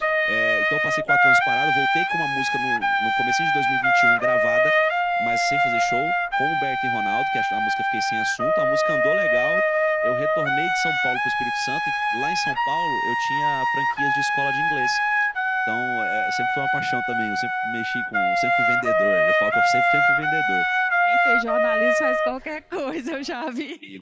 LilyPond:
\new Staff \with { instrumentName = "trumpet" } { \time 4/4 \tempo 4 = 86 dis''4. f''8 g''4 gis''4 | g''4. f''8 dis''4 f''4~ | f''4 g''2. | dis''2. fis''4 |
gis''2 ais''2 | gis''2 fis''2~ | fis''2 f''4 dis''4 | f''4 fis''4 f''8. dis''4~ dis''16 | }